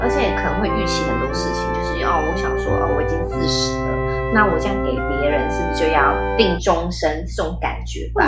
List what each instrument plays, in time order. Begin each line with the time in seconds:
0.00 tuba G3, trombone D4, horn G4, trumpet B4
0.62 tuba E3, trombone C4, trumpet C5
1.29 tuba F3, horn A4, trumpet D5
1.97 tuba G3, horn G4
2.65 tuba G2, trombone B3
3.30 tuba C3, trombone C4, trumpet E5
4.63 tuba C4
4.96 trumpet F5
5.27 tuba B3, trombone D4, trumpet G5
5.93 tuba G3, horn B4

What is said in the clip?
而且可能会预期很多事情，就是哦，我想说哦，我已经四十了，那我这样给别人是不是就要定终身这种感觉吧？